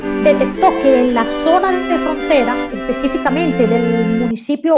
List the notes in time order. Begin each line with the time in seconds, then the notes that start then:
0.00 G3 B3 D4 G4
0.54 A3 E4 A4 C5
1.09 B3 D4 G4 D5
1.62 C4 E5
2.16 B3 D4 F5
2.70 C4 E5
3.26 F3 A4 F5